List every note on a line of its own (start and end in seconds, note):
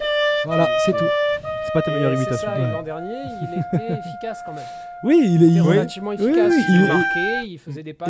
0.00 0.47 D5
0.48 0.91 D#5
0.91 1.39 D5
1.42 2.83 D#5
2.83 6.48 F5
6.48 7.42 G5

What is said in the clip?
Voilà, c'est tout. C'est pas ta meilleure c'est imitation. ça, et ouais. l'an dernier, il était efficace quand même. Oui, il est. Il relativement oui, efficace. oui, il, il- marquait, il faisait des passes.